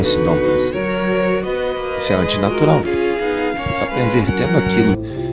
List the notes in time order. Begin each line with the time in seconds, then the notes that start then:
0.00 B2 D#4 F#4 B4
0.69 F#3 F#4 A#4 C#5
1.42 B3 B4 D#5
1.76 A#3
2.12 G#3 G#4
2.47 F#4 A#4
2.83 C#4 F4 G#4 F5
3.19 B3 D#4
3.55 A#3 C#4 C#5
3.89 G#3 B4
4.25 F#3 A#4 F#5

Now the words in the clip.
esse dom para si. Isso é antinatural. Você está pervertendo aquilo